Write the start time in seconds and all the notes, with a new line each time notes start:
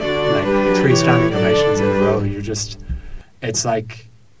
0.00 D3 D4 F#4 D5
0.43 G3 G4 B4
0.68 F#3
0.87 E3 E4 C#5
1.31 F#3 D4 A4 D5
1.53 D3
1.75 G3 B4
1.97 G4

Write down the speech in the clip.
like three standing ovations in a row you're just it's like